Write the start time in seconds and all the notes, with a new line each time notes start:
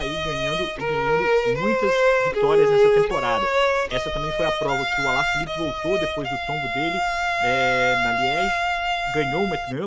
0.00 D#5
0.79 A#4
1.55 C5
2.34 G#4
3.10 C#5
3.90 D#5
4.68 F5
5.46 D#5
6.24 F5